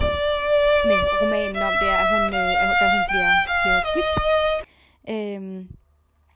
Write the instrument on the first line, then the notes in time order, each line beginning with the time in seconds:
violin
0.00 D5
1.54 E5
2.31 F5
3.08 G5
3.47 F5
3.84 D#5